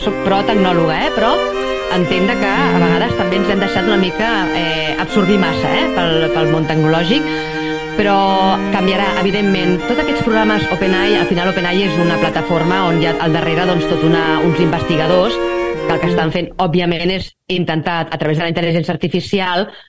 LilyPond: <<
  \new Staff \with { instrumentName = "violin" } { \time 4/4 \tempo 4 = 118 c''2 d''4 dis''4 | f''2 d''8 dis''8 f''4 | g''2 f''4 dis''4 | d''4 g''2.~ |
g''16 dis''4. f''8 g''4 f''8.~ | f''16 g''4 gis''4 g''4 gis''8.~ | gis''16 f''4.~ f''16 dis''2 | ais'4 dis''4 cis''4 c''4 | }
  \new Staff \with { instrumentName = "violin" } { \time 4/4 g'2 d''4 c''4~ | c''4 a'4 f'4 ais'4~ | ais'2 c''2 | ais'1~ |
ais'4~ ais'16 c''4 ais'4.~ ais'16~ | ais'2.~ ais'16 c''8.~ | c''16 ais'4 gis'8. g'2~ | g'4. a'8 ais'4. a'8 | }
  \new Staff \with { instrumentName = "viola" } { \time 4/4 dis'2 g'2 | c'2 ais4. f'8 | dis'2 c'2 | f'4 dis'2.~ |
dis'2.~ dis'16 d'8.~ | d'16 dis'4 f'4 dis'4.~ dis'16~ | dis'16 d'4.~ d'16 dis'2~ | dis'2 f'4 fis'8 f'16 dis'16 | }
  \new Staff \with { instrumentName = "cello" } { \time 4/4 c4 c'4 b4 c'8 ais8 | a8 g8 f4 ais8 c'8 d'4 | dis'2 a2 | ais4 dis2.~ |
dis16 g4 gis4 dis4 ais8.~ | ais16 dis'4 d'4 dis'4 gis8.~ | gis16 ais4.~ ais16 dis2 | dis'8 cis'8 c'4 ais4 dis8 f8 | }
>>